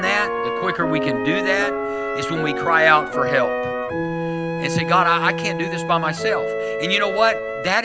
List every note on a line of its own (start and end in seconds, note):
0.00 0.79 A#3
0.00 0.79 F4
0.00 0.80 A#4
0.00 0.77 C#5
0.79 1.56 C4
0.79 1.57 D#4
0.79 2.32 G#4
0.79 1.57 D#5
1.58 2.33 C#4
1.58 3.13 C#4
1.58 2.36 E5
2.32 3.10 A#3
2.32 3.09 F#4
2.32 3.12 F#5
3.09 3.89 B3
3.09 3.91 F#4
3.09 6.17 B4
3.09 3.89 D#5
3.89 6.17 E3
3.89 7.71 E4
3.89 6.16 G#5
6.16 7.71 A3
6.16 7.71 C#5
6.16 7.70 E5